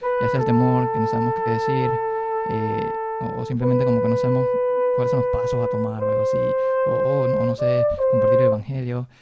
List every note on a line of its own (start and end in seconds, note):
0.01 0.38 B4
0.38 3.58 A4
3.60 5.97 B4
5.97 7.57 C5
7.58 7.97 D5
7.97 8.57 C5